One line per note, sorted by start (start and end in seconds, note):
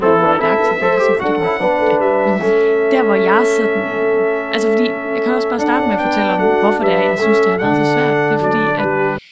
0.00 0.18 A3
0.00 0.18 C4
0.00 0.39 E4
0.00 0.40 A4
0.18 0.38 B3
0.24 0.37 D4
0.37 0.59 C4
0.37 0.77 E4
0.37 0.79 A4
0.37 1.20 E5
0.59 0.79 B3
0.80 1.20 A3
0.80 0.97 A4
0.80 1.20 C5
0.97 1.17 G4
1.19 1.39 D4
1.19 1.39 F#4
1.19 1.60 A4
1.19 2.00 F#5
1.39 1.59 C#4
1.39 1.59 E4
1.59 1.79 B3
1.59 2.39 D4
1.59 2.40 B4
1.79 1.99 A3
1.99 2.39 G3
1.99 5.59 E5
2.41 5.58 A3
2.41 5.56 C#4
2.41 6.02 A4
5.56 7.16 D4
5.56 5.78 D4
5.56 5.98 F#5
5.79 5.99 C#4
5.98 6.38 B3
5.98 6.40 B4
5.98 6.38 G5
6.38 6.78 A3
6.38 6.79 F#4
6.38 6.79 F#5
6.79 7.17 G3
6.79 7.19 B4
6.79 7.58 E5
7.17 7.57 A3
7.17 7.60 C#4
7.17 8.79 A4
7.58 8.39 D3
7.58 9.18 D4
7.58 8.38 F#5
8.39 8.79 F#3
8.39 8.78 D5
8.78 9.18 G3
8.78 9.18 G4
8.78 9.18 B4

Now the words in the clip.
hvor du har været aktiv, det er ligesom, fordi du har brugt det. Mm-hmm. Der, hvor jeg sådan... Altså, fordi jeg kan også bare starte med at fortælle om, hvorfor det er, jeg synes, det har været så svært. Det er fordi, at